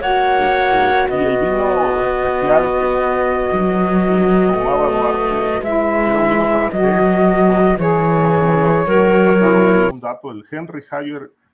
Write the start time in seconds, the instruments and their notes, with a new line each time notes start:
0.00 cello A#3, saxophone F#4, clarinet C#5, flute F#5
1.07 cello B3, clarinet B4, flute D#5
3.52 cello F#3
4.54 cello A3
5.61 cello G#3, saxophone E4, flute E5
6.71 cello F#3, saxophone F#4, flute D#5
7.77 cello E3, saxophone G#4, flute C#5
8.85 cello F#3, saxophone F#4, clarinet A#4
9.37 saxophone E4